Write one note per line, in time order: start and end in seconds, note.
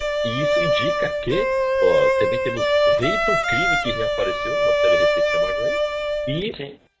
0.00 1.28 D5
1.30 2.57 C5
2.57 2.99 D5
3.02 3.43 E5
3.43 3.84 F5
3.84 6.41 D5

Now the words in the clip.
E isso indica que, ó, também temos Rei do Crime que reapareceu numa série recente da Marvel. E Sim.